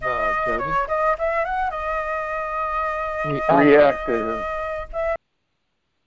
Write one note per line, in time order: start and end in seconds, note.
0.01 0.58 D#5
0.58 0.87 C#5
0.87 1.16 D#5
1.18 1.44 E5
1.44 1.70 F#5
1.70 4.87 D#5
4.92 5.16 E5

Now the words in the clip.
uh, Jody. Reactive. reactive.